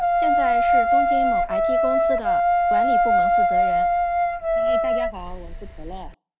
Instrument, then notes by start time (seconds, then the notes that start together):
flute
0.00 F5
1.47 E5
2.23 F5
4.39 E5